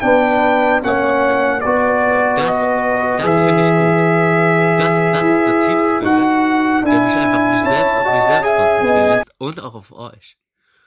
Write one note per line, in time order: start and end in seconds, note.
0.00 0.82 B3
0.00 0.81 D4
0.00 0.83 B4
0.00 0.80 G5
0.81 1.64 A#3
0.81 1.61 C#4
0.81 1.60 C#5
0.81 1.60 F#5
1.60 3.23 B3
1.60 3.22 F#4
1.60 7.60 B4
1.60 2.40 D5
2.46 3.25 D#5
3.22 5.20 E3
3.22 6.02 G#4
3.22 6.04 E5
5.20 6.00 E4
6.01 6.81 D#4
6.01 6.84 F#4
6.01 6.84 F#5
6.82 7.62 D4
6.82 8.04 E4
6.82 7.64 G#5
7.63 8.82 C#4
7.63 8.03 C#5
7.63 8.44 A5
8.04 8.42 F#4
8.04 8.44 D#5
8.42 9.21 G#4
8.42 8.84 E5
8.42 9.23 G#5
8.82 9.22 B3
8.82 9.23 D#5